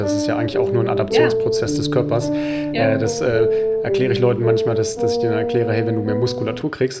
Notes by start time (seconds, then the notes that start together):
0.02 D4
0.53 G3
1.10 A3
1.65 D3
2.20 D4
2.77 C4
3.03 A#3
3.33 A3
3.86 G3
4.41 A3
4.96 A#3
6.05 B3